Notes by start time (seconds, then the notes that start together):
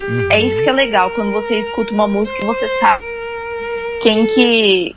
0.00 G4
0.37 A4
0.74 A#4
2.23 C5
2.99 A#4
4.12 A4